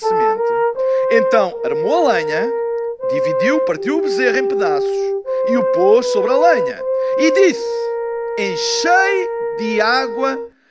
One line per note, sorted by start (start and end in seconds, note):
0.02 0.36 A4
0.36 0.73 A#4
0.75 1.50 C5
1.50 2.99 A#4
2.99 3.74 C5
3.75 5.24 G4
5.24 5.98 C5
5.98 6.73 B4
6.76 7.50 C5
7.50 10.50 A#4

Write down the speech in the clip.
semente. Então armou a lenha, dividiu, partiu o bezerro em pedaços e o pôs sobre a lenha. E disse: Enchei de água